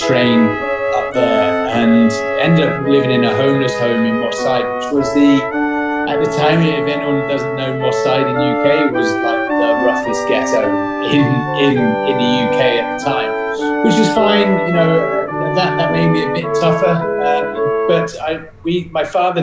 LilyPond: <<
  \new Staff \with { instrumentName = "trumpet" } { \time 4/4 \tempo 4 = 106 e''2 fis''4 e''4~ | e''4 dis''2.~ | dis''8. e''4 fis''4 e''4~ e''16~ | e''2~ e''8. f''4 g''16~ |
g''8. a''4 ais''4 a''4~ a''16~ | a''8. g''2.~ g''16 | fis''4 e''2 d''4~ | d''4 cis''4 b'4 cis''4 | }
  \new Staff \with { instrumentName = "horn" } { \time 4/4 b'4 cis''4 dis''4 cis''4~ | cis''4 b'2.~ | b'8. a'2.~ a'16~ | a'4.~ a'16 cis''4 d''4 b'16~ |
b'16 cis''8 d''2.~ d''16~ | d''16 c''8 b'2~ b'16 a'4~ | a'4 b'4 a'8 g'8 fis'4 | gis'4 a'4 b'4 a'4 | }
  \new Staff \with { instrumentName = "trombone" } { \time 4/4 gis'2 a'4 gis'4~ | gis'2.~ gis'8. fis'16~ | fis'8. e'4 d'4 cis'4~ cis'16~ | cis'4.~ cis'16 a'2 g'16~ |
g'8. fis'4 g'2 fis'16~ | fis'8. d'2~ d'16 e'4 | d'2 cis'4 d'4~ | d'4 e'2. | }
  \new Staff \with { instrumentName = "tuba" } { \time 4/4 e'8 dis'8 cis'4 c'4 cis'4~ | cis'4 gis2~ gis8. b16~ | b8. cis'4 d'4 a4~ a16~ | a2~ a8. d'4 e'16~ |
e'8. d'8 c'8 b8 c'8 d'4 d16~ | d8. g4~ g16 b4 cis'4 | d'4 g4 a4 d4 | b4 a4 gis4 a4 | }
>>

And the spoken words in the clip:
train up there, and ended up living in a homeless home in Moss Side, which was the at the time, if anyone doesn't know, Moss Side in UK was like the roughest ghetto in in in the UK at the time, which was fine. You know uh, that that made me a bit tougher. Um, but I we my father